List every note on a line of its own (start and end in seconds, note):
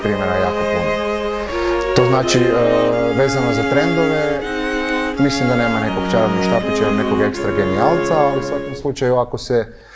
0.00 1.48 G#3
0.00 1.49 G#4
0.00 1.48 C5
0.00 1.46 D#5
1.46 2.22 A#3
1.46 1.83 F4
1.46 2.22 A#4
1.46 2.20 C#5
1.83 2.19 F#4
2.21 2.94 C4
2.21 2.57 F4
2.21 5.87 G#4
2.21 2.92 D#5
2.58 2.94 D#4
2.92 4.41 C#4
2.92 4.43 C#4
2.92 4.38 F5
4.41 5.14 C4
4.41 5.13 D#4
4.41 5.14 F#5
5.13 6.59 C#4
5.13 5.87 C#4
5.13 5.85 F5
5.85 6.61 F#3
5.85 6.60 A#4
5.85 7.31 D#5
6.61 7.33 G#3
6.61 7.34 C4
6.61 6.97 G#4
6.98 7.32 F#4
7.32 8.79 C#3
7.32 8.80 G#3
7.32 8.79 F4
7.32 8.81 C#5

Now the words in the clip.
primjera jako puno. To znači, uh, vezano za trendove, mislim da nema nekog čarobnog štapića ili nekog ekstra genijalca, ali u svakom slučaju ako se